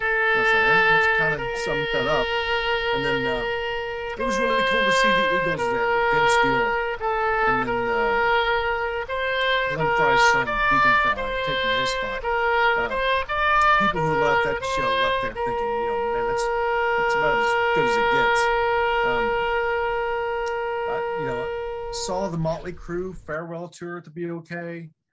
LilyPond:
\new Staff \with { instrumentName = "oboe" } { \time 4/4 \tempo 4 = 86 a'2 ais'2~ | ais'2 c''2 | ais'2 a'4 ais'4~ | ais'4 c''4 ais'4 d''4 |
c''4. ais'4 c''8 d''4 | ais'4 c''4 ais'2~ | ais'1~ | ais'1 | }